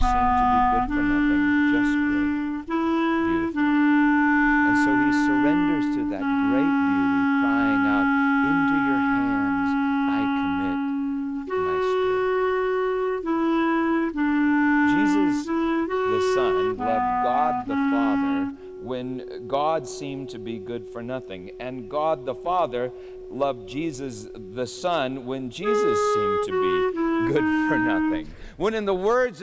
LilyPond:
\new Staff \with { instrumentName = "clarinet" } { \time 4/4 \tempo 4 = 68 b4 d'2 e'4 | d'2. cis'4~ | cis'1~ | cis'4 fis'2 e'4 |
d'4. e'8 fis'4 b4 | cis'4 fis'2.~ | fis'1~ | fis'4 gis'4 fis'8 e'8 dis'4 | }